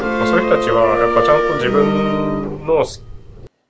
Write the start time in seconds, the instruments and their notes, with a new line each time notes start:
0.00 double bass A3, horn F4, viola C5, oboe F5
0.41 oboe D#5
0.79 double bass A#3, viola A#4, oboe D5
1.62 double bass G3, horn D#4, oboe D#5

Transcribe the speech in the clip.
まあ、そういう人たちは、やっぱちゃんと自分のす